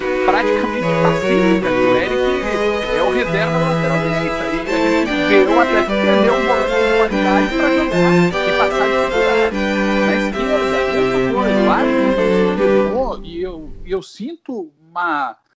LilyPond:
<<
  \new Staff \with { instrumentName = "violin" } { \time 4/4 \tempo 4 = 148 b'2 cis''2 | b'4 dis''2. | e''2.~ e''8 a''8~ | a''8 g''4 e''4 d''4 e''8~ |
e''8 f''4 g''2 a''8~ | a''8 g''4 e''4 f''4 g''8~ | g''4. e''2~ e''8 | d''4 c''2 b'4 | }
  \new Staff \with { instrumentName = "violin" } { \time 4/4 fis'4 gis'8 b'4. ais'4 | fis'4 b'2.~ | b'2.~ b'8 c''8~ | c''8 d''4 c''4 b'4 c''8~ |
c''4. b'4 c''4.~ | c''8 d''4 c''2 b'8~ | b'4. g'2~ g'8~ | g'8 f'8 e'4 a'4 g'4 | }
  \new Staff \with { instrumentName = "viola" } { \time 4/4 dis'2 gis'4 fis'8 e'8 | dis'4 fis'4 gis'4 a'8 fis'8 | gis'2.~ gis'8 e'8~ | e'8 d'4 e'8 f'8 g'4.~ |
g'8 a'4 d'4 e'4 f'8~ | f'8 g'2 a'4 d'8~ | d'4. c'2~ c'8 | b4 c'4 d'2 | }
  \new Staff \with { instrumentName = "cello" } { \time 4/4 b8 ais8 gis4 e4 fis4 | b,4 b4 gis4 b4 | e2~ e8 e'4 a8~ | a8 b4 c'4 g4 c'8 |
b8 a4 g4 c'4 f8~ | f8 b4 c'4 a4 g8~ | g4. c'4. c4 | g4 a8 g8 fis4 g4 | }
>>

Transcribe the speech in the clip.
praticamente pacífica que o Eric é o reserva da lateral direita. E a gente vê o Atlético perder um volante de qualidade para jogar e passar dificuldades. Na esquerda, a mesma coisa. O Abner não se firmou e eu, eu sinto uma